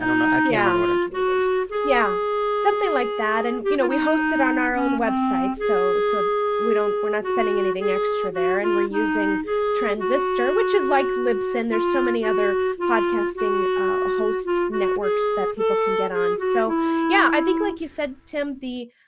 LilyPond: \new Staff \with { instrumentName = "clarinet" } { \time 4/4 \tempo 4 = 108 dis'4 f'4 fis'4 gis'4~ | gis'2~ gis'8 g'16 f'16 dis'4~ | dis'8 cis'8 c'4 gis'2~ | gis'4 fis'4 gis'4 fis'8 f'8 |
dis'4 gis'4 fis'2~ | fis'4 f'4 fis'4 f'4 | fis'2 f'8 fis'8 gis'4 | a'4 gis'8 fis'8 e'2 | }